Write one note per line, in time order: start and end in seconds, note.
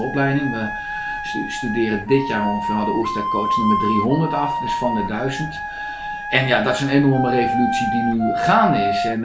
0.00 2.03 G#5
2.06 3.03 A#5
3.03 4.05 C6
4.08 5.10 A#5
5.10 7.12 G#5
7.12 8.14 G5
8.18 9.14 F5